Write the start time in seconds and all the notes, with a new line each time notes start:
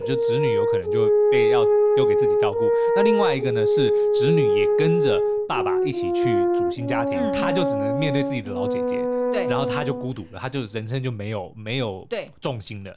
0.00 A#4
0.83 G#4
2.52 A#4
3.38 G#4
5.52 F#4
5.92 F4
6.76 C#4
8.44 B3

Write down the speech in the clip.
就侄女有可能就被要丢给自己照顾。那另外一个呢，是侄女也跟着爸爸一起去组新家庭，他就只能面对自己的老姐姐，对，然后他就孤独了，他就人生就没有没有对重心了。